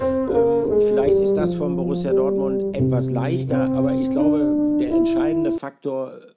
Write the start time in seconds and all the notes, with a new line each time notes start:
0.00 C4
0.33 A#3
0.69 G#3
1.06 G3
1.38 F3
2.07 G3
2.78 C3
3.50 C4
4.16 D4
4.90 E4